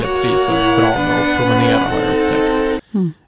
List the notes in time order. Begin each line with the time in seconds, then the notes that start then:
0.00 A#3 F#4 C#5 F#5
0.48 E4
0.93 B3 D4 B4
1.41 C#4
1.86 C4 D#4 A4